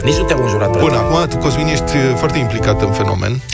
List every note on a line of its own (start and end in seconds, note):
0.00 0.34 A3
0.00 0.63 E4
0.00 1.26 A4
0.00 0.62 C5
0.34 0.65 G3
0.62 1.27 F3
0.62 1.27 F4
0.62 1.25 D5
1.26 2.53 E3
1.26 2.54 B3
1.26 2.52 G#4
1.26 3.15 E5
2.54 3.15 A2
2.54 3.15 C4
2.54 3.15 A4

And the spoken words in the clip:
Nici nu te-au înjurat prea Bun, tare. acum tu, Cosmin, ești uh, foarte implicat în fenomen.